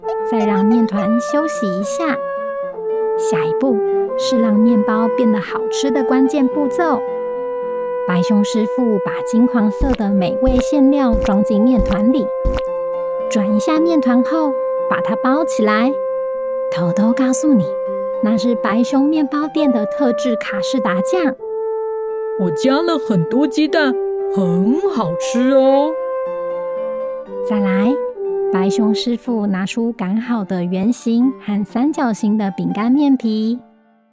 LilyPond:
\new Staff \with { instrumentName = "horn" } { \time 4/4 \tempo 4 = 66 a'4 d''4 cis''4 a'4 | g'8 c''8 b'4 a'4 b'4~ | b'2. c''4~ | c''1~ |
c''1~ | c''4. d''4 c''4 a'8~ | a'2 g'4. c''8~ | c''2 b'4 g'4 | }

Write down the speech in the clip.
再让面团休息一下。下一步是让面包变得好吃的关键步骤。白熊师傅把金黄色的美味馅料装进面团里，转一下面团后，把它包起来。偷偷告诉你，那是白熊面包店的特制卡士达酱。我加了很多鸡蛋，很好吃哦。再来，白熊师傅拿出擀好的圆形和三角形的饼干面皮。